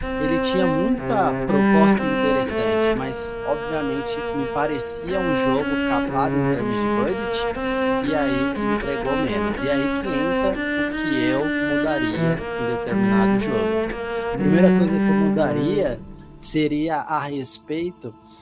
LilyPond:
\new Staff \with { instrumentName = "cello" } { \time 4/4 \tempo 4 = 121 c'2 c4 g4 | c'4 a4 ais2~ | ais2~ ais16 c'4 cis'8.~ | cis'16 cis4 gis4 ais4 c'8.~ |
c'16 cis'4 gis8 ais8 c'8 gis8 cis'8.~ | cis'16 c'4 d'8. dis'4 d'4 | dis'8 e8 ais4 g4 a4 | ais4 fis4 g4 d4 | }